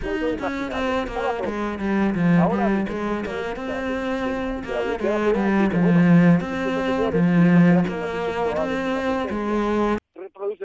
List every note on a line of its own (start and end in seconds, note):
0.02 0.37 D#4
0.38 0.71 C#4
0.71 1.07 C4
1.07 1.43 A#3
1.45 1.79 G#3
1.79 2.14 G3
2.14 2.50 F3
2.50 2.86 G3
2.89 3.24 G#3
3.25 3.56 A#3
3.56 4.63 C4
4.64 4.99 A#3
4.99 5.34 G#3
5.34 5.70 G3
5.72 6.40 F3
6.40 7.11 C4
7.12 7.84 F3
7.88 8.56 A#3
8.56 9.28 C4
9.29 9.98 G#3